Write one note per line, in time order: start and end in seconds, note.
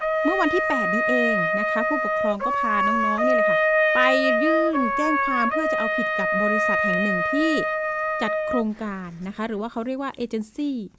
0.00 2.37 D#5
2.40 3.18 C#5
3.18 4.73 D#5
4.73 5.50 C#5
5.50 8.66 D#5